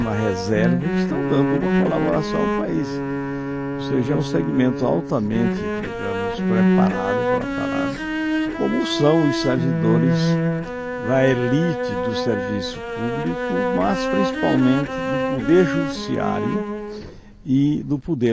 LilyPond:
\new Staff \with { instrumentName = "cello" } { \time 4/4 \tempo 4 = 113 ais4 f8 fis8 cis4 fis8 dis8 | gis4 cis2.~ | cis2 fis8 gis8 ais4 | fis4 b4 cis'4 dis'4 |
e'2 e2 | b1 | ais4 b4 c'4 dis'8 cis'8 | c'4 cis'4 gis2 | }